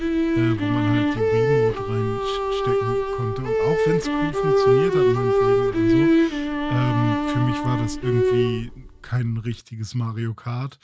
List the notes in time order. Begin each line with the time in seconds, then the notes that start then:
0.00 E4
0.59 D4
1.16 A4
1.74 G4
3.44 A4
4.04 D4
4.33 G4
4.88 F#4
5.14 G4
5.74 E4
6.30 D4
8.02 F#4